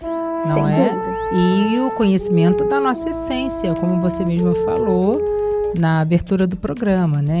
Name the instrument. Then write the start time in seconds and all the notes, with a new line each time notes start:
horn
0.01 E4
0.70 A4
2.18 G#4
2.90 E4
4.36 A4
5.03 G#4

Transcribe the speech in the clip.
não Sem é? Dúvidas. E o conhecimento da nossa essência, como você mesma falou na abertura do programa, né?